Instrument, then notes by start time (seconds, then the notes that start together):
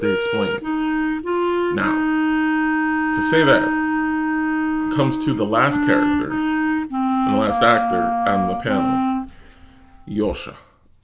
clarinet
0.00 A#4
0.60 D#4
1.23 F4
1.78 D#4
5.67 D4
6.26 D#4
6.89 C4
7.45 A#3
8.66 C4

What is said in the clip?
they explained. Now, to say that comes to the last character and the last actor on the panel, Yasha.